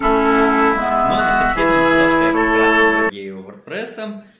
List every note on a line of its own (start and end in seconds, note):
0.00 0.75 A3
0.00 0.77 C#4
0.00 1.17 E4
0.00 0.77 A4
0.75 1.53 G#3
0.75 1.56 B3
0.75 2.33 E5
1.17 1.55 F#4
1.55 2.32 E3
1.55 3.09 E4
1.55 2.33 G#4
2.32 3.09 A3
2.32 3.09 A4
2.32 3.09 C#5